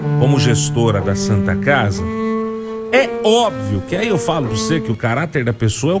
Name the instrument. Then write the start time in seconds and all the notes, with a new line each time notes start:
double bass
0.00 D3
1.01 G3
1.97 A3
2.99 A#3
3.43 C4
3.96 A#3
4.47 A3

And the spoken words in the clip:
como gestora da Santa Casa, é óbvio que aí eu falo para você que o caráter da pessoa é o